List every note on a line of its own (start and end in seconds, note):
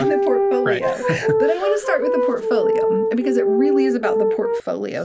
0.00 0.79 G4
0.79 0.99 C5
1.01 1.21 B4
1.22 1.60 A4
1.60 1.80 D5
1.83 2.01 C5
2.01 2.39 B4
2.39 3.19 A4
3.19 3.99 G4
4.00 4.40 A4
4.40 4.60 A#4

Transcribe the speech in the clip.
and the portfolio. Right. but I want to start with the portfolio because it really is about the portfolio,